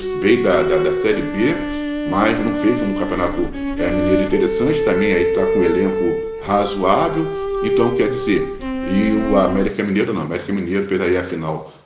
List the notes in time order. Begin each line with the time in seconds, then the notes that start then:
0.00 F#4
1.10 D4
3.52 C#4
3.76 D4
4.30 A4
6.45 G4
8.59 C4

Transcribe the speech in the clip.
veio da, da, da, Série B, mas não fez um campeonato é, mineiro interessante, também aí está com um elenco razoável. Então, quer dizer, e o América Mineiro não, o América Mineiro fez aí a final